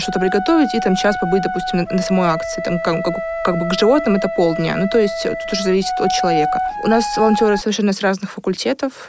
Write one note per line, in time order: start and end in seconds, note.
0.00 1.85 F#5
1.85 5.77 E5
5.79 6.68 F#5
6.68 7.60 G#5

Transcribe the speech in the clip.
что-то приготовить и там час побыть, допустим, на, на самой акции. Там, как, как бы к животным это полдня. Ну, то есть тут уже зависит от человека. У нас волонтеры совершенно с разных факультетов.